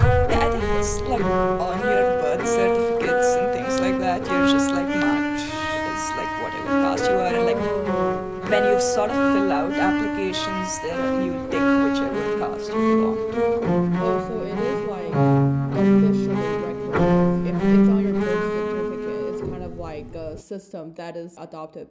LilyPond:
\new Staff \with { instrumentName = "double bass" } { \time 4/4 \tempo 4 = 99 b8 ais8 gis4 fis4 b4 | ais4 b4 c'4 cis'4 | d'4 dis'2 cis'8 b8 | ais8 gis8 fis4 b4 cis'4 |
d'4 dis'4 c'4 cis'4 | gis4 a4 ais8 f8 fis4 | gis4 cis4 g4 gis4 | f4 g4 gis2 | }